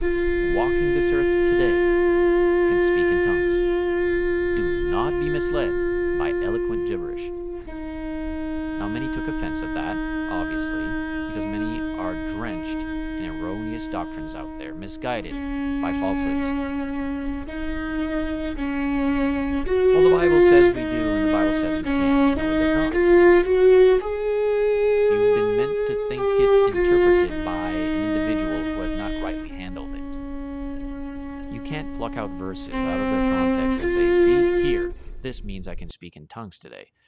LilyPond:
\new Staff \with { instrumentName = "viola" } { \time 4/4 \tempo 4 = 55 f'1~ | f'2. dis'4~ | dis'1~ | dis'2 cis'2 |
dis'4 cis'4 fis'8 f'8 dis'4 | cis'8 dis'8 f'8 fis'8 gis'2 | g'8 f'8 dis'2 cis'4~ | cis'2 c'4 f'4 | }